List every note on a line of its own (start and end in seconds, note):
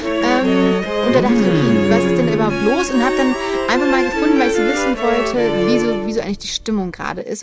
0.00 0.21 A3
0.00 0.42 E4
0.00 0.83 C#5
0.00 0.43 C#5
0.23 0.41 G#3
0.41 0.83 F#3
0.41 0.83 A4
0.41 1.24 D#5
0.83 1.24 G#3
0.83 1.05 G#4
0.83 1.25 C5
1.05 1.26 F#4
1.24 2.47 C#3
1.24 2.90 F4
1.24 2.48 G#4
1.24 2.47 C#5
2.47 2.88 C#4
2.47 3.51 C#5
2.47 2.90 G#5
2.89 3.30 D#4
2.89 3.29 F#4
2.89 3.73 A#5
3.29 3.70 E4
3.29 3.70 G4
3.52 4.14 C5
3.70 4.11 F4
3.70 4.12 F4
3.70 4.35 A5
4.12 4.53 C#4
4.12 4.53 E4
4.12 4.76 A4
4.35 4.54 G5
4.53 4.93 D4
4.53 4.73 F4
4.53 4.95 F5
4.73 4.94 G4
4.73 4.96 B4
4.93 5.33 A3
4.93 5.16 A4
4.93 5.36 C#5
4.93 5.35 E5
5.17 5.37 G4
5.33 6.15 D3
5.33 6.19 F4
5.33 6.18 A4
5.33 6.17 D5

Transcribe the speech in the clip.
Ähm, und da dachte ich, okay, was ist denn da überhaupt los? Und habe dann einfach mal gefunden, weil ich so wissen wollte, wieso, wieso eigentlich die Stimmung gerade ist.